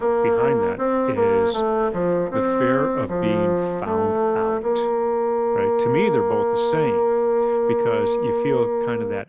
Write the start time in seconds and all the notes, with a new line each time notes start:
0.00 A#3
0.78 C4
1.15 A#3
1.52 A3
1.93 F3
2.30 C4
3.08 F3
3.84 A3
4.62 A#3